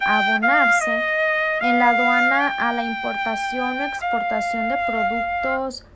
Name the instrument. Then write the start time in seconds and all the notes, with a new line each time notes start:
trumpet
0.00 G5
0.42 F5
0.80 D#5
1.60 F5
2.40 G5
4.00 F5